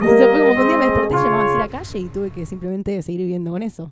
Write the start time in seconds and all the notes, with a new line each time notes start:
0.00 G3 A#3 A#4 D#5
0.54 G#3 C4 G#4
1.09 C#3 F4 C#5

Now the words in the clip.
O sea, fue como que un día me desperté y llamaba así la calle y tuve que simplemente seguir viviendo con eso.